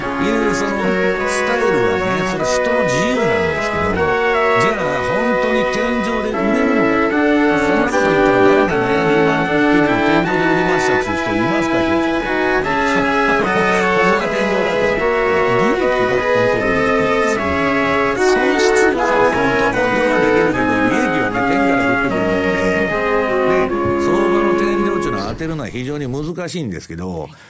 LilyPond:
<<
  \new Staff \with { instrumentName = "trumpet" } { \time 4/4 \tempo 4 = 76 cis''2. dis''4 | e''4 fis''8 e''8 dis''2 | e''4 fis''4 g''4 fis''4~ | fis''8 g''8 a''4 gis''2 |
a''8 gis''8 fis''4 e''2 | dis''2 e''4 fis''4 | gis''4 fis''4 gis''8 fis''8 f''4 | dis''2 cis''2 | }
  \new Staff \with { instrumentName = "viola" } { \time 4/4 gis'4 ais'8 b'8 cis''4 b'4~ | b'4 cis''4 b'2 | a'2 g'4 a'4~ | a'4 b'2. |
e''4 dis''8 cis''8 b'4 cis''4 | b'4 dis''4 cis''4 fis'16 b'16 a'8 | gis'8 ais'8 b'8 a'8 gis'2 | ais'4 gis'8 fis'8 f'2 | }
  \new Staff \with { instrumentName = "cello" } { \time 4/4 f'4 fis'2. | gis'4 fis'2. | e'4 d'8 cis'8 d'4 cis'4 | d'8 e'8 fis'4 e'4. fis'8 |
gis'4 a'4 gis'4 fis'4~ | fis'8 gis'8 a'4 gis'4 fis'4 | b8 cis'8 dis'2 cis'4~ | cis'4 c'4 gis2 | }
  \new Staff \with { instrumentName = "bassoon" } { \time 4/4 cis'4 fis8 gis8 ais8 fis8 b4 | ais8 gis8 ais4 b2 | cis'4 d'4 b4 a4 | d'4 dis'4 e'4. dis'8 |
cis'4 fis4 gis4 ais4 | b4 c'4 cis'4 dis'4 | e'4 b4 c'4 cis'4 | fis4 gis4 cis2 | }
>>